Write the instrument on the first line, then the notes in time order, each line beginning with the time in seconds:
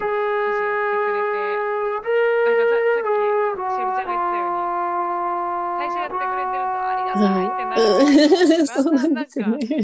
trombone
0.00 G#4
2.03 A#4
3.04 G#4
3.55 F#4
4.05 F4
6.10 F#4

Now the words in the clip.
家事やってくれて、なんかささっき、しおりちゃんが言ってたように、最初やってくれてるとありがたいってなるんだけど、だんだんなんか、